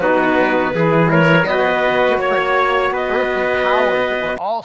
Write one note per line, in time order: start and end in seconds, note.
0.00 0.73 B3
0.00 0.74 D#4
0.00 0.74 F#4
0.00 1.09 B4
0.73 1.45 E3
0.73 1.47 E4
0.73 1.10 G#4
1.10 1.47 A#4
1.10 1.46 C#5
1.45 2.17 B3
1.45 4.38 F#4
1.45 2.20 B4
1.45 2.19 D#5
2.17 2.90 A#3
2.17 2.92 C#5
2.17 2.93 C#5
2.90 4.37 B3
2.90 4.38 B4
2.90 4.38 D#5